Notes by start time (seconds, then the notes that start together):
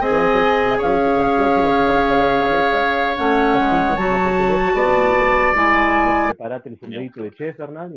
0.00 C4 G#4 D#5 G#5
0.77 C#4 C#5 F5
3.15 A3 C#4 F#5
3.59 G#3
3.95 F#3 F#4 A5
4.73 B3 D5
5.55 G#3 E4 G#5